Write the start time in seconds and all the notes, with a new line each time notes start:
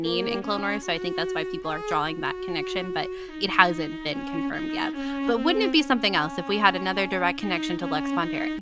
0.03 A#3
0.42 C#4
0.81 F#4
1.64 G#4
2.05 F#4
3.28 D#4
4.11 C#4
4.53 D#4
4.93 C#4
5.33 C4
5.75 C#4
7.40 D#4
7.79 C#4
8.20 D#4